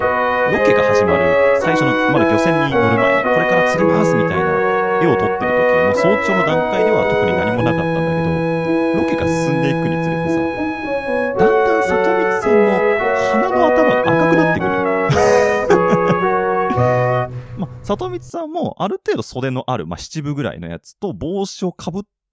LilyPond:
<<
  \new Staff \with { instrumentName = "trumpet" } { \time 4/4 \tempo 4 = 111 dis''2 e''4 fis''4 | gis''4 fis''8 e''8 dis''4 cis''4~ | cis''2 dis''4 e''4 | fis''2 gis''2~ |
gis''1~ | gis''4 fis''2 e''4~ | e''4 dis''4 gis''4 fis''8 e''8 | dis''4 cis''2 dis''4 | }
  \new Staff \with { instrumentName = "horn" } { \time 4/4 b'4 c''4 cis''4 b'4~ | b'4 cis''4 b'2 | ais'2 b'4. ais'8 | b'1~ |
b'1 | cis''2. b'4 | cis''4 b'2 ais'4 | b'2 ais'4 b'4 | }
  \new Staff \with { instrumentName = "trombone" } { \time 4/4 fis'4 gis'2 fis'4 | e'4 cis'4 fis'4 gis'4 | fis'2. e'4 | dis'2 e'2~ |
e'1~ | e'4 fis'4 a'4 gis'4 | fis'2 e'8 dis'8 cis'4 | b4 gis'4 fis'2 | }
  \new Staff \with { instrumentName = "tuba" } { \time 4/4 b4 gis4 cis'4 dis'4 | e'4 ais4 b4 e4 | fis2 b4 cis'4 | b8 a8 gis8 fis8 e2 |
e'4 e2 e'8 dis'8 | cis'8 b8 a4 fis4 gis4 | ais4 b4 e4 fis4 | gis4 f4 fis4 b,4 | }
>>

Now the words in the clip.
ロケが始まる最初の、まだ漁船に乗る前ね、これから釣りますみたいな絵を撮ってる時、もう早朝の段階では特に何もなかったんだけど、ロケが進んでいくにつれてさ、だんだん里光さんの鼻の頭が赤くなっていくのよ。まあ、里光さんもある程度袖のある、まあ、七分ぐらいのやつと帽子をかぶっ、